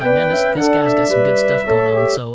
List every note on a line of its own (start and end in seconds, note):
0.00 0.30 B3
0.00 0.58 B4
0.00 0.30 D5
0.00 0.55 G5
0.30 0.54 C#4
0.30 0.57 E5
0.54 1.08 D4
0.54 1.10 A4
0.54 1.64 D5
0.54 0.83 F#5
0.84 2.17 E5
1.08 1.62 G3
1.08 1.64 B4
1.64 2.17 A3
1.64 1.93 A4
1.64 2.17 C#5
1.93 2.17 G4